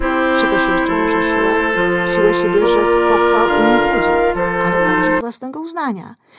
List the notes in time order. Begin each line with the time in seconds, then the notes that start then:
0.00 C4 E4 G4 C5
0.87 A3 A4
1.73 F3 F4
2.59 A#3 A#4 D5
3.47 D3 F5
3.89 D#3
4.34 F3 A4 C5
4.78 D#4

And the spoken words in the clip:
Z czego się jeszcze bierze siłę? Siłę się bierze z pochwał innych ludzi ale także z własnego uznania.